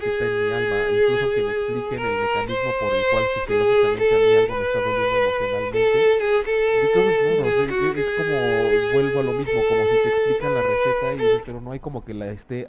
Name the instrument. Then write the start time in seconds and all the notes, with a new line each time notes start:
violin
0.00 G#4
1.97 A#4
2.47 C5
3.47 G#4
3.98 A4
4.48 B4
5.72 A4
6.20 G#4
6.45 A4
7.43 G#4
7.69 F#4
7.95 G#4
9.45 A4
10.40 B4
11.18 A4